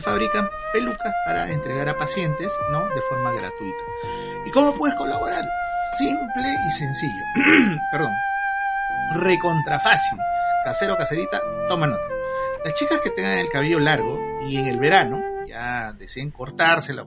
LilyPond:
\new Staff \with { instrumentName = "flute" } { \time 4/4 \tempo 4 = 124 d''4 dis''4 f''4 c''4~ | c''4 d''4 c''4 ais'4~ | ais'2 f''2~ | f''4 g''4 gis''2 |
g''2. a''4 | g''4 f''4 e''4 d''4~ | d''4 c''4 d''4 ais'4 | a'2 g'2 | }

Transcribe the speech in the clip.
fabrican pelucas para entregar a pacientes, ¿no? De forma gratuita. ¿Y cómo puedes colaborar? Simple y sencillo. Perdón. Recontra fácil. Casero, caserita, toma nota. Las chicas que tengan el cabello largo y en el verano ya deseen cortárselo